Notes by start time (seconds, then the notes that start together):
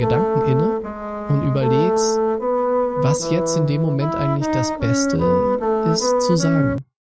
0.00 A3
0.83 G#3
1.59 A3
2.39 B3
3.18 E3
3.99 E4
4.39 D#4
4.79 C#4
5.18 B3
5.59 A3
5.99 B3
6.37 C#4